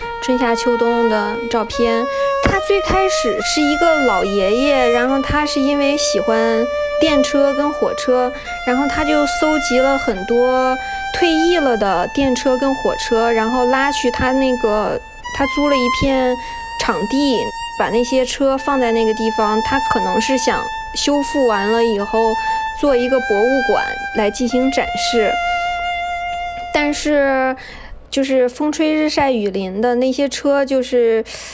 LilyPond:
\new Staff \with { instrumentName = "violin" } { \time 4/4 \tempo 4 = 71 ais'2 cis''4 dis''4 | f''4 dis''4 d''2~ | d''2 f''2 | g''2 a''2~ |
a''2 b''16 c'''8. ais''4~ | ais''2 a''2~ | a''4 ais''4 a''4 g''4~ | g''4 f''2. | }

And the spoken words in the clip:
春夏秋冬的照片。他最开始是一个老爷爷，然后他是因为喜欢电车跟火车，然后他就搜集了很多退役了的电车跟火车，然后拉去他那个他租了一片场地。把那些车放在那个地方，他可能是想修复完了以后做一个博物馆来进行展示。但是，就是风吹日晒雨淋的那些车，就是